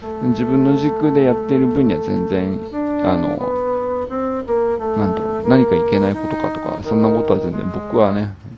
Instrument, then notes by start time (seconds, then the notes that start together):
bassoon
0.01 A3
2.71 D4
3.37 B3
4.09 C4
4.47 A#3
4.78 A3
5.43 A#3
6.12 D#4
6.83 D#3
7.51 G#3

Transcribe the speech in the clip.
自分の軸でやっている分には全然、あの、なんだろう、何かいけないことかとか、そんなことは全然僕はね、